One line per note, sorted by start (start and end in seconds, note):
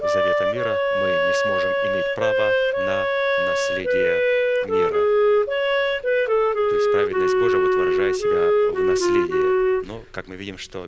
0.00 0.54 D5
0.54 2.18 C#5
2.18 2.72 C5
2.72 3.82 C#5
3.84 4.66 B4
4.68 4.90 A4
4.90 5.45 G#4
5.46 6.01 C#5
6.03 6.27 B4
6.27 6.54 A4
6.54 7.08 G#4
7.10 8.19 F#4
8.19 8.72 G#4
8.72 8.99 F#4
8.99 9.26 F4
9.28 9.82 F#4